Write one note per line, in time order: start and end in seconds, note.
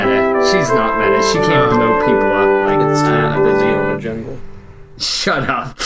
0.00 0.35 C4
0.00 1.35 E4
0.00 0.67 G4
0.00 0.33 E5
0.33 0.67 B3
0.33 0.67 D5
0.67 1.00 A3
0.67 2.35 A4
0.67 1.34 C5
1.02 1.36 G3
1.34 2.03 F#3
1.34 4.02 D4
1.34 1.67 D5
1.70 2.02 C5
2.02 2.67 G3
2.02 2.67 B4
2.35 3.02 G4
2.67 3.34 D3
2.67 3.33 A4
3.02 3.34 F#4
3.34 4.01 G3
3.34 4.00 G4
3.34 4.01 B4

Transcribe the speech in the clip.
meta. She's not meta. She can't Um, blow people up like It's uh, time for other cha- Leona Jungle. Shut up.